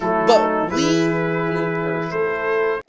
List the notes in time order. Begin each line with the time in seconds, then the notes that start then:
0.00 F#3 A3 E4 A4
0.33 D#4
0.69 E3 E4 G#4 B4
2.11 A3 A4 C5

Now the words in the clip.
But we, an imperishable.